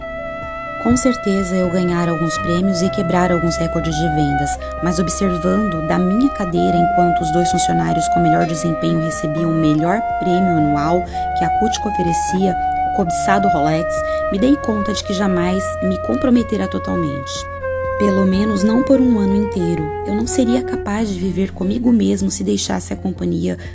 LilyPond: \new Staff \with { instrumentName = "flute" } { \time 4/4 \tempo 4 = 92 e''2. dis''4 | e''2 fis''4 dis''4~ | dis''2 f''4 fis''4 | f''4 dis''2 f''4~ |
f''4 fis''4 gis''4 fis''4 | f''4 dis''4 cis''4 dis''4~ | dis''4 cis''2 c''4 | cis''8 c''8 ais'4 gis'4 fis'4 | }